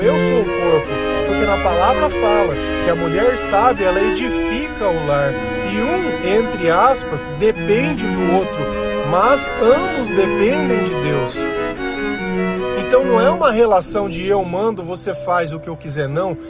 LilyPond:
<<
  \new Staff \with { instrumentName = "violin" } { \time 4/4 \tempo 4 = 143 c''4 cis''4 dis''4 f''4 | dis''4 cis''4 dis''4 e''4~ | e''4 a''4 gis''4 fis''4~ | fis''1~ |
fis''2 gis''4 fis''8 e''8 | dis''2 f''4 fis''4 | gis''4 fis''8 e''8 dis''4 e''4 | fis''4. e''8 dis''4 cis''4 | }
  \new Staff \with { instrumentName = "violin" } { \time 4/4 a'4 ais'4 gis'4. cis''8 | c''4 ais'4 gis'2~ | gis'4 fis'4 b'2~ | b'1~ |
b'2. ais'4 | c''2 cis''2 | b'4 ais'4 b'8 ais'8 gis'4 | fis'8 gis'8 ais'4 b'4. ais'8 | }
  \new Staff \with { instrumentName = "viola" } { \time 4/4 f'2 dis'4 cis'8 gis'8~ | gis'8 fis'8 f'4 dis'4 cis'4~ | cis'4 fis'4 e'4 dis'4~ | dis'1~ |
dis'2 e'8 dis'8 cis'4 | gis'2. cis'8 dis'8 | f'4 fis'2 e'8 dis'8 | cis'4 fis'2. | }
  \new Staff \with { instrumentName = "cello" } { \time 4/4 f4 ais4 c'4 cis'4 | gis4 ais4 c'4 cis'4~ | cis'4 dis'4 e'4 b4~ | b1~ |
b2 e4 fis4 | gis2 cis'8 b8 ais4 | gis4 fis4 b4 cis'8 b8 | ais8 gis8 fis4 b4 fis4 | }
>>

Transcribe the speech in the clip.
Eu sou o corpo, porque na palavra fala que a mulher sabe, ela edifica o lar e um, entre aspas, depende do outro, mas ambos dependem de Deus. Então não é uma relação de eu mando, você faz o que eu quiser, não.